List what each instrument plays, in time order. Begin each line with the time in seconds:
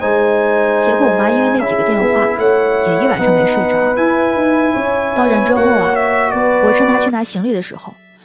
0.00 tuba G#3, trombone D#4, horn C5, trumpet G#5
1.58 tuba C#4, trombone E4, horn G#4, trumpet E5
2.00 tuba B3
2.37 tuba A3, horn C#5, trumpet F#5
3.17 tuba B3, trombone D#4, horn B4
3.96 trombone E4, tuba E4, trumpet G#5
4.34 tuba D#4
4.73 tuba C#4, horn C#5
5.15 tuba B3
5.55 tuba A#3, trombone F#4, trumpet F#5
5.95 trumpet E5
6.31 tuba B3, horn B4, trumpet D5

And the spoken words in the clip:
结果我妈因为那几个电话，也一晚上没睡着。到站之后啊，我趁他去拿行李的时候，